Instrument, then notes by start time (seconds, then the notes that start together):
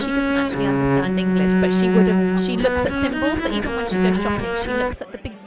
cello
0.00 C#4
0.54 C#3
1.04 F#3
2.62 B3
2.88 C#4
3.12 D#4
3.39 E4
3.50 G#3
3.65 A#3
3.90 F#3
4.15 G#3
4.39 A#3
4.66 B3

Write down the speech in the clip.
She doesn't actually understand English, but she would have. She looks at symbols, so even when she goes shopping, she looks at the big